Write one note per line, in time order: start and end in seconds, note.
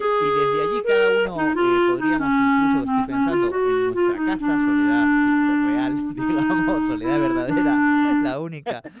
0.00 0.84 G#4
0.84 1.28 A#4
1.35 1.54 D#4
1.54 1.98 F4
1.98 2.18 D#4
2.18 2.83 C#4
2.83 3.05 C4
3.08 3.30 C#4
3.30 3.49 F4
3.49 3.93 F#4
3.93 4.14 F4
4.14 4.36 D#4
4.39 6.14 D4
6.14 7.00 D#4
7.00 7.43 E4
7.46 8.33 D4